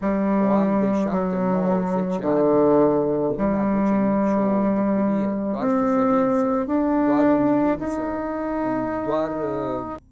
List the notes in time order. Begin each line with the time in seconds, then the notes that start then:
0.01 G3
1.11 F#3
2.21 D3
3.37 G3
5.59 C4
6.67 D4
7.78 D#4